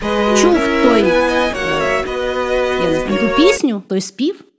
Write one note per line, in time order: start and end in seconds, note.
0.01 0.52 G#3
0.01 0.26 G#4
0.01 0.53 B4
0.01 0.52 D#5
0.26 0.50 F#4
0.50 0.99 C#4
0.50 1.53 E4
0.50 1.02 A#4
0.50 1.04 E5
0.99 1.50 B3
0.99 1.28 B4
0.99 1.54 G#5
1.28 1.52 D#5
1.52 2.04 A#3
1.52 3.58 F#4
1.52 2.03 C#5
1.52 1.79 F#5
1.79 2.05 E5
2.05 3.06 B3
2.05 3.09 B4
2.05 3.08 D#5
3.06 3.57 A#3
3.06 3.58 C#5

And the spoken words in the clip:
чув той, я не знаю, ту пісню, той спів.